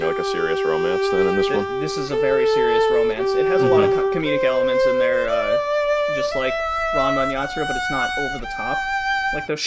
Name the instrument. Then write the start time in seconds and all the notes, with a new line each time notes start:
violin
0.00 G4
2.11 A4
3.17 G4
4.24 C5
5.28 D5
6.31 E5
7.35 F#5
8.43 G5